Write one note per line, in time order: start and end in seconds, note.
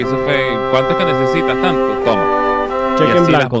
0.00 1.35 C3
0.00 2.00 C4
0.00 3.34 G4
0.00 2.01 E5
1.35 2.02 C4
2.01 2.68 B3
2.01 2.67 D4
2.01 2.69 D5
2.68 3.34 C4
2.68 3.34 E5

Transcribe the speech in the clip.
hizo fue, ¿cuánto es que necesitas tanto? Toma. Cheque en blanco